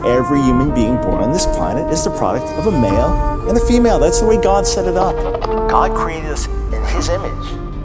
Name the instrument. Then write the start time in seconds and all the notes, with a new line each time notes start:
trombone
0.00 F4
0.68 D#4
2.70 D4
3.42 A#3
5.43 A3